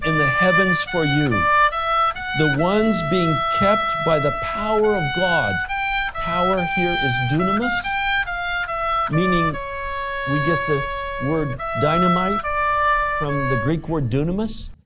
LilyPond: \new Staff \with { instrumentName = "oboe" } { \time 4/4 \tempo 4 = 140 d''2 fis''4 d''4 | e''4 fis''4 e''2~ | e''2.~ e''16 fis''8.~ | fis''4~ fis''16 g''4 e''4 g''8.~ |
g''4~ g''16 e''8 f''8 g''4 f''8.~ | f''16 e''4 d''4 cis''4.~ cis''16~ | cis''2. e''4~ | e''4 d''2 cis''4 | }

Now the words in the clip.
in the heavens for you, the ones being kept by the power of God. Power here is dunamis, meaning we get the word dynamite from the Greek word dunamis,